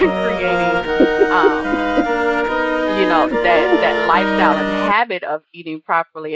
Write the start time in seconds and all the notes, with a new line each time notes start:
0.00 F#3 A#3 A#4 D#5
0.41 F3 F5
0.83 D#3 D#4 F#5
1.63 G#3 B4 F5
2.04 A#3 D4 A#4
2.46 B3 D#4 D#5
2.85 G#4
3.30 A#3 F4 A#4 D5
3.68 A3
4.09 G3 D#4 D#5
4.53 D4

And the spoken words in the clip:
creating um you know that that lifestyle and habit of eating properly.